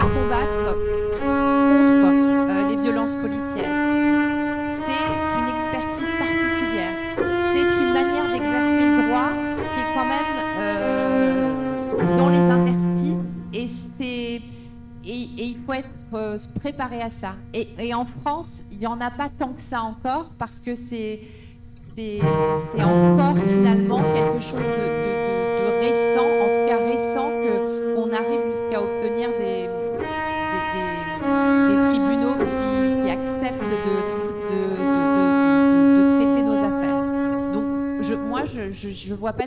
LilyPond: \new Staff \with { instrumentName = "double bass" } { \time 4/4 \tempo 4 = 50 gis4 cis'2 d'4 | dis'4 e'4 f'4 d'4 | dis'4 c'4 f4 ais4~ | ais1~ |
ais2~ ais8 dis8 f8 g8 | dis8 ais2.~ ais8~ | ais4 dis'4 cis'4 c'4 | gis4 cis'2. | }